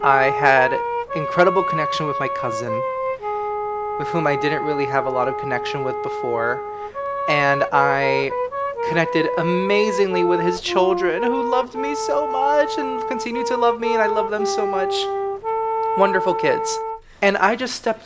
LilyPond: \new Staff \with { instrumentName = "saxophone" } { \time 4/4 \tempo 4 = 113 gis'4 ais'4 cis''2~ | cis''4 c''4 gis'2~ | gis'1~ | gis'4 cis''4. b'8 ais'8 b'8 |
cis''8 ais'8 b'2 a'4 | f'4 ais'4 a'2~ | a'4 ais'4 a'4 g'4~ | g'4 a'2. | }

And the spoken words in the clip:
I had incredible connection with my cousin, with whom I didn't really have a lot of connection with before. And I connected amazingly with his children who loved me so much and continue to love me, and I love them so much. Wonderful kids. And I just stepped